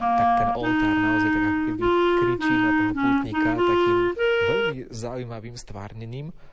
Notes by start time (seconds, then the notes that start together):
0.00 A#3
0.60 D#4
1.78 F4
2.38 D#4
2.93 C#4
3.31 D#4
3.55 F4
4.16 A#4